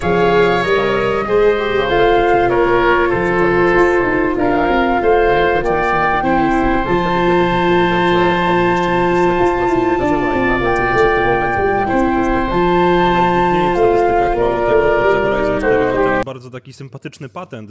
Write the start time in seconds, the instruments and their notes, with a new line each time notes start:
0.00 tuba F3, viola G#4, oboe C#5, flute F5
0.62 tuba G3, viola A#4, flute D#5
1.25 tuba G#3, viola G#4, oboe C5
1.58 viola G4
1.88 tuba A3, viola F4, flute F5
2.49 tuba A#3, oboe A#4, flute C#5
3.08 tuba F3, oboe A4, flute C5
3.75 tuba F4
4.03 tuba D#4
4.37 tuba D4, oboe A#4, flute F5
4.68 tuba C4
5.01 tuba A3, oboe C5
5.61 tuba A#3, oboe D5, flute G5
6.22 tuba C4, viola E4, oboe C5
6.85 tuba F3, viola F4, flute A5
9.39 tuba F4
9.67 tuba E4
9.99 tuba D4, oboe D5
10.32 tuba C4
10.61 tuba A#3, flute G5
10.93 tuba A3
11.24 tuba A#3
11.56 tuba G3
11.85 tuba C4, viola E4, oboe C5
12.49 tuba F3, viola F4, flute A5
13.73 tuba A3, flute F5
14.33 tuba A#3, oboe A#4, flute D5
14.68 tuba A3
15.01 tuba G3
15.32 viola D#4
15.60 tuba A3, oboe F#4, flute C5
15.92 tuba G3, oboe G4